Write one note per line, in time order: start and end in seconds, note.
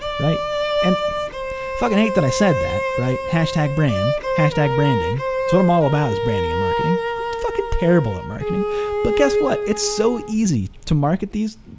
0.00 1.29 D5
1.32 3.88 C5
3.88 4.20 D5
4.22 4.51 C5
4.51 5.16 A#4
5.18 5.80 C5
5.80 8.38 A#4
8.38 10.32 G#4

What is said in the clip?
right? And fucking hate that I said that, right? Hashtag brand, hashtag branding. So what I'm all about is branding and marketing. I'm fucking terrible at marketing. But guess what? It's so easy to market these